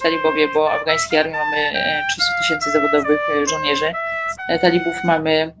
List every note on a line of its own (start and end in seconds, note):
0.00 0.63 C5
0.66 0.87 D5
0.87 1.09 E5
1.10 1.17 F5
1.17 1.28 G5
1.32 1.73 A5
1.73 2.17 G5
2.18 2.60 F5
2.60 3.03 E5
3.03 3.46 D5
3.46 3.90 C5
3.92 4.36 E5
4.37 5.22 F#5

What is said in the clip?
talibowie, bo w afgańskiej armii mamy 300 e, tysięcy zawodowych żołnierzy. Talibów mamy,